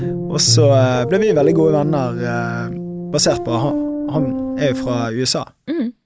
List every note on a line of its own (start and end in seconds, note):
0.00 0.45 F3
0.45 0.91 A#2
0.93 1.14 A#3
1.14 1.37 A3
1.38 1.83 G3
1.83 3.21 F3
3.26 3.46 F4
3.46 3.66 E4
3.66 4.12 D4
4.14 5.06 C4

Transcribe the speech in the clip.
Og så eh, ble vi veldig gode venner eh, basert på han, han er jo fra USA, Mm.